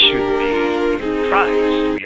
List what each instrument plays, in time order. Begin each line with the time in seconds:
0.00 cello A#3, viola D4, violin G4 A#4
0.51 violin F4
0.98 cello C4, viola D#4, violin D#4 G#4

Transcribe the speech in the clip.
should be in Christ, we